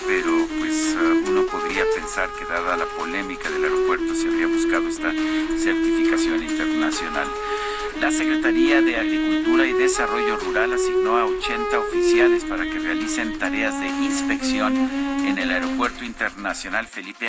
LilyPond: \new Staff \with { instrumentName = "viola" } { \time 4/4 \tempo 4 = 121 fis'8 e'8 dis'4 e'8 fis'8 gis'8 a'8 | gis'2. fis'4 | e'2 dis'4 e'4~ | e'4 dis'4 gis'2 |
dis'4 e'4 dis'4 e'8 fis'8 | gis'4 fis'2 gis'4 | f'4 dis'2 cis'4~ | cis'4 c'4 cis'4 c'4 | }